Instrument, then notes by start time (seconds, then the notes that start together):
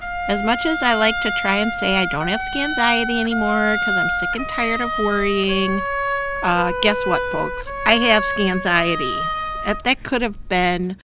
oboe
0.00 F5
2.19 F#5
3.30 F5
4.37 D#5
5.47 C#5
6.54 B4
7.65 C#5
8.73 D#5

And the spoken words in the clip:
as much as I like to try and say I don't have scanxiety anymore because I'm sick and tired of worrying, uh, guess what, folks? I have scanxiety. That could have been